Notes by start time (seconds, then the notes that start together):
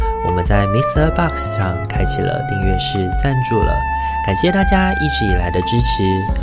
0.00 A4
0.50 D5
0.94 E5
1.88 F#5
3.28 A5
4.45 G5
5.39 A5